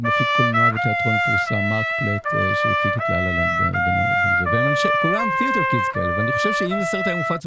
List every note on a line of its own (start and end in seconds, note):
0.03 0.53 D5
0.53 0.71 E5
0.76 1.46 F5
1.46 2.20 E5
2.24 2.98 D5
2.98 3.72 E5
3.73 4.45 F5
4.45 5.18 D5
5.18 5.92 C5
5.94 6.68 D5
6.70 7.40 E5